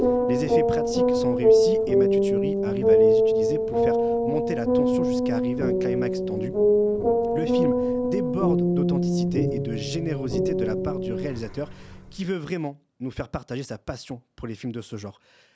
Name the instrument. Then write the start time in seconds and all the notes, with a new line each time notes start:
tuba
0.00 B3
0.48 A#3
0.94 B3
1.41 A3
1.87 G3
2.81 A3
3.72 A#3
4.65 B3
5.60 F#3
6.53 G#3
7.03 A#3
7.46 B3
8.39 F3
9.37 C#3
10.31 F#3